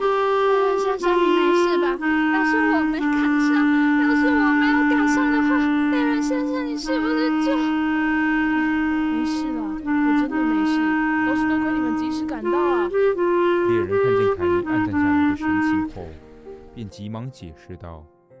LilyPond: \new Staff \with { instrumentName = "clarinet" } { \time 4/4 \tempo 4 = 121 g'2 f'2 | dis'2 d'2~ | d'1~ | d'4.~ d'16 dis'2~ dis'16~ |
dis'2.~ dis'8. d'16~ | d'8. dis'2.~ dis'16~ | dis'4 f'4 g'8 f'4. | g'4 f'8 dis'8 d'4 dis'4 | }